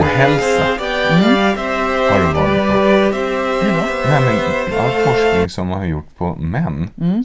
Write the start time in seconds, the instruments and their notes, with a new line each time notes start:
0.00 cello D4, viola G#4, violin B4 F5
0.39 cello C4, violin C5
0.77 cello B3, viola G4, violin D5 G5
1.20 cello G3, violin F5
1.55 cello C4, violin C5 E5
2.34 cello G3, violin B4 D5
3.12 cello C4, violin C5 E5
3.88 cello B3
4.69 cello A3, viola A4, violin F5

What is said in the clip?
ohälsa Mm. har det varit på. Hur då? Nej, men all forskning som man har gjort på män, Mm.